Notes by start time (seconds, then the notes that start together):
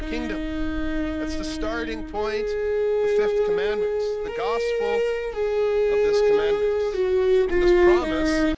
0.00 D#4
2.14 G#4
4.28 A#4
5.32 G#4
6.93 F#4
7.50 F4
8.01 D#4